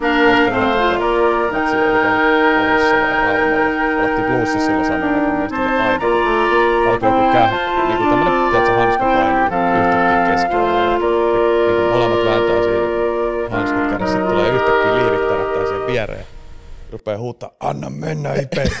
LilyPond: <<
  \new Staff \with { instrumentName = "flute" } { \time 4/4 \tempo 4 = 120 f''2 d''4 g''4~ | g''1~ | g''2. a''4 | ais''2 g''4 a''4~ |
a''4 g''2 f''4~ | f''2 d''2~ | d''2. ais'4 | dis''1 | }
  \new Staff \with { instrumentName = "oboe" } { \time 4/4 ais'4 c''4 ais'2~ | ais'1~ | ais'2. c''4 | d''2 c''2 |
d''2 c''8 g'8 a'4~ | a'4 c''4 ais'2~ | ais'2. f'4 | ais'1 | }
  \new Staff \with { instrumentName = "clarinet" } { \time 4/4 d'4 c'8 f'4. dis'4~ | dis'1~ | dis'1 | f'2 e'4 f'4~ |
f'2 e'4 c'4~ | c'4 f'2.~ | f'2. d'4 | dis'8 f'8 g'2. | }
  \new Staff \with { instrumentName = "bassoon" } { \time 4/4 ais4 a4 ais4 dis4~ | dis1~ | dis4 dis'4 d'4 c'4 | ais8 a8 ais4 c'4 f'8 e'8 |
d'8 c'8 ais4 c'4 f4~ | f4 a4 ais2~ | ais2. gis4 | fis4 dis2. | }
>>